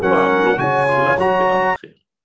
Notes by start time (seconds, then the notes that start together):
0.00 F#3 C#4 A#4 F#5
0.57 C#3 F#4 C#5 G#5
0.87 F4
1.17 F#3 F#4 A#5